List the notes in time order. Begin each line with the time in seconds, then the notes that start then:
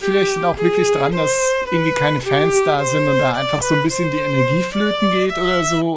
0.01 G4
0.57 G#4
1.12 C5
1.65 B4
2.24 G4
2.78 C5
3.34 D5
3.60 B4
3.88 C5
4.72 D5
5.29 E5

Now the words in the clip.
vielleicht dann auch wirklich dran, dass irgendwie keine Fans da sind und da einfach so ein bisschen die Energie flöten geht oder so?